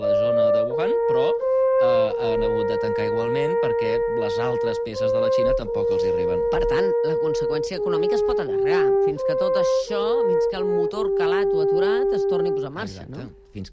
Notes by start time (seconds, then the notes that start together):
0.00 D5
0.69 A#4
1.39 C5
2.09 A#4
4.92 C5
5.64 A#4
7.74 G#4
8.44 G4
9.15 C5
9.87 A#4
10.55 G#4
10.94 G4